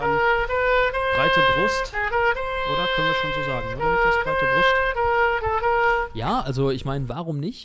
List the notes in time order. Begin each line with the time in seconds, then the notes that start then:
0.00 A#4
0.48 B4
0.92 C5
1.92 G#4
2.11 A#4
2.35 C5
3.79 A#4
4.24 C5
4.95 A#4
5.41 A4
5.61 A#4